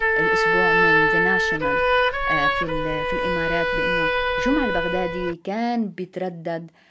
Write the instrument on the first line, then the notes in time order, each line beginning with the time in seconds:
oboe
0.00 A4
1.60 B4
2.12 C#5
2.67 B4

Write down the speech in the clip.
الأسبوع من ذا ناشونال في في الإمارات بأنه جمعة البغدادي كان بيتردد